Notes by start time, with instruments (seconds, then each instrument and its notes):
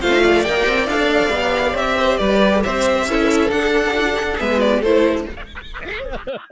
0.00 cello A3, viola F4, violin C5 F5
0.22 violin D5
0.43 cello A#3, viola A#4, violin G5
0.66 cello C4
0.87 cello D4, viola A4, violin F5
1.29 cello B3, viola G4
1.74 cello C4, violin E5
1.98 violin C5
2.17 cello G3, violin B4 D5
2.63 cello C4, violin C5 E5
3.06 cello C#4, viola E4, violin A4
3.49 viola D4, cello D4, violin F#5
4.38 cello G#3, viola B3, violin B4 E5
4.60 violin D5
4.80 cello A3, viola E4, violin A4 C5